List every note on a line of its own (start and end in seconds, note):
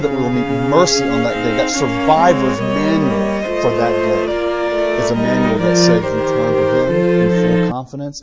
0.00 0.86 C#3
0.00 1.29 C#4
0.00 1.72 G#4
0.00 2.57 F5
0.86 1.29 C#4
1.29 1.74 C4
1.29 1.72 D#4
1.72 2.14 A#3
1.72 2.15 C#4
1.72 3.42 C#5
2.14 2.57 G#3
2.14 2.57 C4
2.57 3.44 G3
2.57 3.42 A#3
2.57 4.27 D#5
3.42 4.31 A3
3.42 5.16 F4
3.42 4.26 C5
4.26 4.71 A#3
4.26 6.84 A#4
4.26 5.12 D5
4.71 5.13 A3
5.14 5.57 G3
5.14 5.57 D#5
5.20 5.61 D#4
5.58 6.01 F3
5.58 6.02 F4
5.58 6.01 D5
6.01 6.86 D#3
6.01 6.87 G4
6.01 7.71 C5
6.87 7.71 F3
6.87 7.30 F4
6.87 7.71 A4
7.30 7.71 D#4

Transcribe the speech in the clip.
that we will meet mercy on that day. That survivor's manual for that day is a manual that says you turn to him in full confidence,